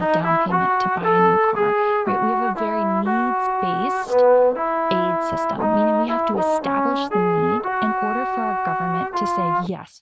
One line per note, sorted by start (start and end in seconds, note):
0.00 0.23 D#4
0.23 0.49 E4
0.51 1.02 F#4
1.04 1.55 A4
1.55 2.06 G#4
2.06 2.55 F#4
2.55 3.05 E4
3.05 4.07 F#4
4.07 4.55 B3
4.55 5.57 E4
5.61 6.08 D#4
6.08 6.34 E4
6.37 6.62 D#4
6.62 7.10 C#4
7.10 7.61 G#4
7.63 9.12 F#4
9.12 9.63 F4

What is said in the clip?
of down payment to buy a new car, right? We have a very needs based aid system, meaning we have to establish the need in order for our government to say, yes,